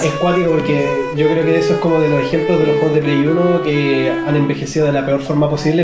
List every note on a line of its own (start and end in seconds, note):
0.00 0.46 C#5
0.46 1.15 B4
1.15 1.38 A4
1.41 1.87 G#4
1.87 2.31 B4
2.31 3.01 A4
3.03 3.25 E4
3.25 3.72 F#4
3.73 4.67 E4